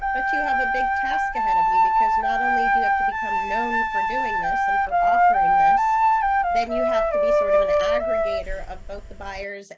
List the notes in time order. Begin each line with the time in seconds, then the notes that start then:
0.00 G5
1.33 A5
2.22 G5
3.10 A5
4.43 G5
4.90 F5
5.33 G5
5.77 A5
6.21 G5
6.43 F5
6.68 E5
7.11 D5
7.99 E5